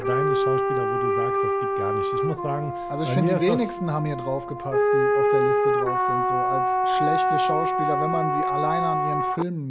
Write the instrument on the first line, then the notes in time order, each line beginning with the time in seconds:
trombone
0.00 G4
2.35 F4
4.71 G#4
5.85 F#4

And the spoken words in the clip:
deine Schauspieler, wo du sagst, das geht gar nicht? Ich muss sagen, Also ich finde, die wenigsten haben hier drauf gepasst, die auf der Liste drauf sind, so als schlechte Schauspieler, wenn man sie alleine an ihren Filmen